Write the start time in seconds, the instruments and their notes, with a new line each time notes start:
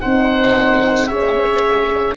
0.00 tuba C4, horn D#4, viola C5, oboe F#5
1.07 tuba C#4, horn G#4, viola C#5, oboe E5